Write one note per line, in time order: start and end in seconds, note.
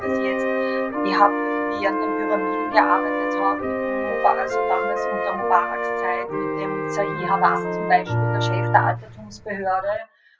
0.00 0.93 C4
0.00 0.90 G4
0.00 0.90 C5
0.00 0.90 D#5
0.90 1.79 D4
0.90 3.58 F4
0.90 1.80 A#4
0.90 1.80 D5
1.79 2.69 D#4
1.79 2.70 A4
1.79 2.71 C5
2.70 3.59 D4
2.70 3.57 B4
2.70 3.60 D5
3.57 4.07 C4
3.57 4.48 G4
3.57 5.36 C5
3.57 4.49 D#5
4.07 4.49 A#3
4.48 5.38 A3
4.48 6.27 F4
4.48 4.94 F5
4.95 5.37 D#5
5.37 6.28 A#3
5.37 7.18 A#4
5.37 6.26 D5
6.28 7.17 D#3
6.28 7.18 G4
6.28 8.05 C5
7.17 8.06 F3
7.17 7.62 F4
7.17 8.07 A4
7.62 8.06 D#4
8.05 8.97 A#2
8.05 8.96 D4
8.05 8.96 F4
8.05 8.94 A#4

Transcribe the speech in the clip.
das jetzt ich habe, wie ich an den Pyramiden gearbeitet habe, mit dem Mubarak, also damals unter Mubaraks Zeit, mit dem Zahi Hawass zum Beispiel, der Chef der Altertumsbehörde,